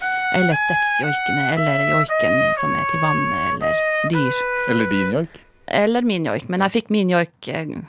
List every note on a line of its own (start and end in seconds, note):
0.00 0.51 F#5
0.51 1.03 G#5
1.03 1.54 F#5
1.55 2.07 E5
2.08 2.56 D#5
2.56 3.59 C#5
3.60 4.12 D#5
4.13 5.17 B4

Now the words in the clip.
eller stedsjoikene, eller joiken som er til vannet, eller dyr, Eller din joik? Eller min joik, men jeg fikk min joik eh,